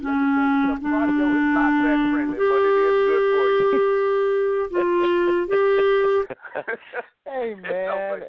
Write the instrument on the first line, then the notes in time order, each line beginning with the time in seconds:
clarinet
0.00 C#4
0.80 D4
2.36 G4
4.70 F4
5.47 G4